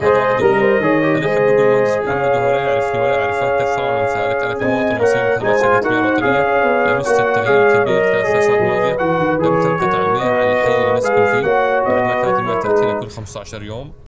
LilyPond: <<
  \new Staff \with { instrumentName = "trumpet" } { \time 4/4 \tempo 4 = 147 dis''1~ | dis''4 f''2.~ | f''2.~ f''16 gis''8.~ | gis''16 fis''4 gis''4 fis''4 f''8.~ |
f''4~ f''16 fis''4 f''4 dis''8.~ | dis''2 fis''4 cis''4~ | cis''4 dis''2 f''4 | fis''4 dis''4 cis''4 b'4 | }
  \new Staff \with { instrumentName = "horn" } { \time 4/4 c''4 ais'8 c''8 cis''4 c''4~ | c''4 cis''2.~ | cis''2.~ cis''16 dis''8.~ | dis''16 cis''4 c''4 ais'8 c''8 cis''8.~ |
cis''1~ | cis''4 b'2. | ais'4 b'2. | cis''4. b'4 ais'8 gis'4 | }
  \new Staff \with { instrumentName = "trombone" } { \time 4/4 gis'4 ais'4 gis'8 g'8 gis'4~ | gis'1~ | gis'1~ | gis'16 ais'4 dis'8 f'8 fis'4 gis'8.~ |
gis'4~ gis'16 fis'4 gis'4 ais'8.~ | ais'16 gis'4.~ gis'16 fis'4 gis'4 | fis'2. gis'4 | fis'2~ fis'8 e'8 dis'4 | }
  \new Staff \with { instrumentName = "tuba" } { \time 4/4 gis4 g4 dis4 gis4~ | gis4 cis'2.~ | cis'2.~ cis'16 c'8.~ | c'16 ais4 gis4 dis'4 cis'8.~ |
cis'16 b4 ais4 gis4 fis8.~ | fis16 gis8. fis4 e8 dis8 e4 | fis4 b4 ais4 gis4 | ais4 b4 fis4 gis4 | }
>>